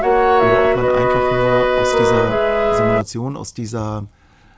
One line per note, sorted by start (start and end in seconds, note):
0.00 0.78 A#3
0.00 2.25 F#4
0.00 0.75 C#5
0.00 0.39 F#5
0.39 0.77 E5
0.75 1.91 B3
0.75 3.00 B4
0.75 2.29 D#5
1.91 2.27 A#3
2.27 3.01 G#3
2.27 3.01 G#4
2.27 3.01 E5